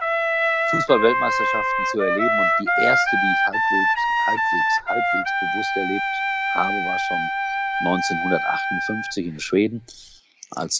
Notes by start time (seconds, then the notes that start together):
0.00 E5
0.88 C5
1.99 D5
2.18 E5
2.66 F5
3.06 G5
3.52 A5
3.96 A#5
4.36 A5
4.86 F5
5.24 G5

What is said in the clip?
Fußball-Weltmeisterschaften zu erleben und die erste, die ich halbwegs, halbwegs, halbwegs bewusst erlebt habe, war schon 1958 in Schweden, als